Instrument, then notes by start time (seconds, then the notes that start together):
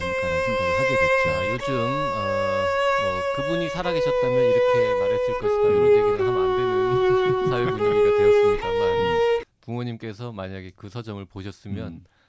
violin
0.00 C5
1.59 C#5
3.83 B4
5.41 G#4
6.19 F#4
7.78 G#4
8.60 A#4